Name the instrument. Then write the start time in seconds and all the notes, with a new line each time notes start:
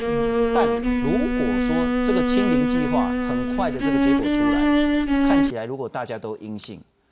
viola
0.00 A#3
0.83 B3
3.80 C#4
4.22 D4
5.07 C#4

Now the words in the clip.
嗯。但如果说这个清零计划很快的这个结果出来，看起来如果大家都阴性，